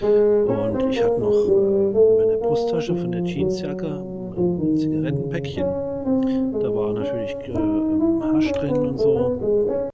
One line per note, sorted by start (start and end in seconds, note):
0.01 0.47 G#3
0.47 0.71 C#4
0.73 0.95 C4
0.95 1.20 A#3
1.20 1.44 G#3
1.46 1.93 G3
1.93 2.41 A3
2.41 2.87 A#3
2.87 3.35 F3
3.38 4.35 F#3
4.37 4.58 F3
4.58 5.06 D#3
5.06 5.54 C#3
5.56 6.04 C#4
6.04 6.52 C4
6.52 6.99 G#3
6.99 7.48 C#4
7.54 7.99 D#4
7.99 8.20 E4
8.20 8.44 D#4
8.45 8.68 C#4
8.68 8.92 B3
8.97 9.15 A3
9.15 9.39 B3
9.41 9.65 G#3
9.68 9.90 C#4